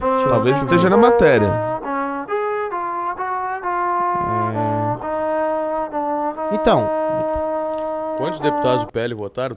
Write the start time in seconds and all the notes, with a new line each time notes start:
0.00 C4
0.46 C#4
0.66 C4
0.90 A#3
1.36 D#4
1.83 C#4
2.28 G#4
2.71 F4
3.17 F#4
3.62 F4
4.53 D4
5.02 D#4
5.90 D4
6.35 D#4
8.41 D4